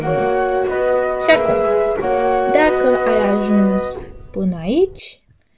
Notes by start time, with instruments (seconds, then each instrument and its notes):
0.00 double bass A#3, viola F#4, horn C#5, flute F#5
0.66 double bass B3, horn B4, flute D#5
1.32 double bass A#3, viola G#4, flute E5
1.64 double bass G#3
1.99 double bass A#3, viola F#4, horn C#5, flute F#5
2.63 double bass B3, horn B4, flute D#5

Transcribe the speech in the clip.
mine. Și acum, dacă ai ajuns până aici,